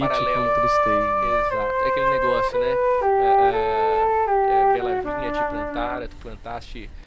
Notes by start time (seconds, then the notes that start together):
0.00 D5
1.50 C5
2.52 B4
3.01 G4
3.52 A4
4.27 G4
4.77 F#4
5.03 D4